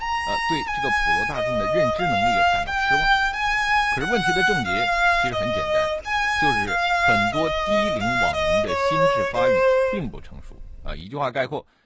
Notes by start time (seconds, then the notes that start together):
0.00 A#5
0.67 G#5
1.35 D#5
1.98 F5
2.66 G5
3.33 G#5
4.00 F#5
4.65 F5
5.32 D#5
6.05 G#5
6.67 F5
7.32 D#5
8.00 F5
8.33 D#5
8.67 C#5
9.34 C5